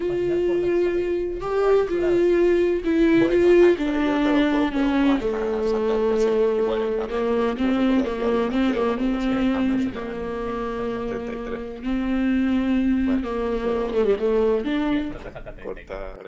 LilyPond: \new Staff \with { instrumentName = "viola" } { \time 4/4 \tempo 4 = 127 f'2. g'4 | f'2 e'4 f'4 | d'2 cis'4 a4~ | a2. ais4 |
c'4 ais4 c'8 ais8 c'4~ | c'4 ais2.~ | ais4 c'2. | ais4. a16 g16 a4 d'4 | }